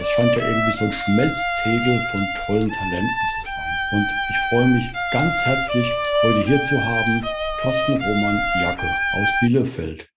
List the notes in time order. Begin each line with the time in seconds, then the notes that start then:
0.00 D5
0.39 E5
0.76 F5
2.68 A5
3.45 G5
4.93 F5
5.68 D5
6.46 G5
7.22 D#5
8.00 F5
8.78 G5